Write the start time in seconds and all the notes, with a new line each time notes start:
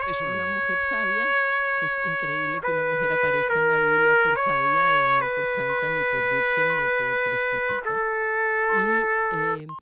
0.00 C#5
2.63 B4
3.49 A#4
4.36 C#5
5.21 B4
7.85 A4